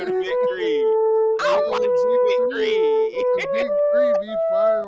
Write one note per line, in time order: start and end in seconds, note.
0.00 0.27 F#4
0.27 0.56 B4
0.58 1.42 A4
1.42 1.68 D5
1.68 2.54 B4
2.55 3.12 A4
3.13 3.42 B4
3.42 3.66 C#5
3.66 4.24 D5
4.27 4.84 E5